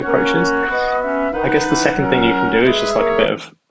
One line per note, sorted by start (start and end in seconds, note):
0.00 0.68 A#3
0.00 0.67 C#4
0.00 1.32 F#4
0.00 0.65 C#5
0.67 1.00 B3
0.67 1.32 B3
0.67 1.01 D#5
1.01 1.31 C#4
1.01 1.33 E5
1.31 1.65 D#3
1.31 1.96 D#4
1.31 1.97 B4
1.31 2.63 F#5
1.68 1.95 E3
1.95 2.60 F#3
1.95 2.63 C#4
1.95 2.64 A#4
2.62 2.95 G#3
2.62 3.28 G#4
2.62 2.93 B4
2.62 3.28 E5
2.93 3.28 A#3
2.93 3.26 C#5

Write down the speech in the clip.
approaches. I guess the second thing you can do is just like a bit of,